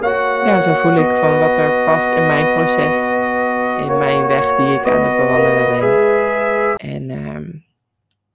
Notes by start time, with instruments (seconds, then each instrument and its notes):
0.00 tuba A#3, trombone F#4, horn C#5, trumpet F#5
0.97 tuba B3, horn B4, trumpet D#5
3.86 tuba A#3, horn C#5, trumpet C#5
4.83 tuba B3, horn B4, trumpet D#5
5.33 tuba A#3
5.80 tuba G#3, trombone G#4, trumpet E5